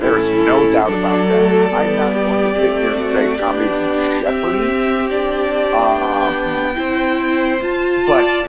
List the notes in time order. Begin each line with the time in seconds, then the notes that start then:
0.00 A2 C#4 E4 A4
0.84 F#3 D4 A4 D5
1.26 A3
1.70 G3 B3
2.13 G4
2.54 A3 C4
2.98 F#4
3.36 B3 D4 G4
4.23 C4 E5
5.09 D4 D5
5.92 B3 G5
6.74 C4 E4 C5
7.60 F4 A5
8.06 D5